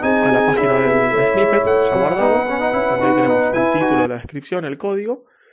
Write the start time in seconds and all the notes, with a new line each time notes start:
0.00 C4 D#4 G#4 G#5
0.56 C#4 E4 E5
0.83 B3
1.10 A3 C#5
1.34 G#3
1.64 A3 F#5
1.93 F#3
2.18 B3 D#4 B4
2.48 C#4
2.60 D#4
2.72 C#4 E4
2.99 D#4 F#4
3.25 B3 D#4
3.53 E4 G#5
3.78 D#4 F#4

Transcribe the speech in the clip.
a la página del snippet ya guardado donde ahí tenemos el título, la descripción, el código,